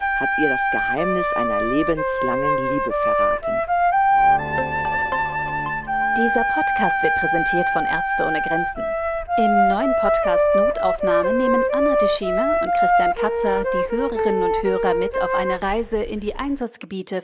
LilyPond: \new Staff \with { instrumentName = "flute" } { \time 4/4 \tempo 4 = 123 g''2 d''2 | c''2 d''4 e''8 f''8 | g''4 a''2. | g''1~ |
g''2 e''4 f''4 | e''4 d''4 e''8 d''8 c''4 | d''4 e''4 f''4 ais'4 | c''8 ais'8 a'4 ais'4 c''4 | }